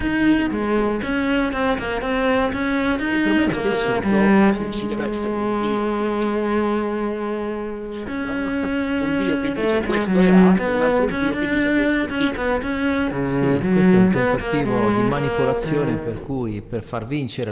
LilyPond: \new Staff \with { instrumentName = "cello" } { \time 4/4 \tempo 4 = 119 dis'4 gis4 cis'4 c'8 ais8 | c'4 cis'4 dis'4 ais4 | g4 gis2.~ | gis1 |
cis'2. a8 gis8 | fis4 b4 cis'8 d'4. | cis'8 b8 cis'4 cis4 fis4 | b8 ais8 gis4 ais4 dis4 | }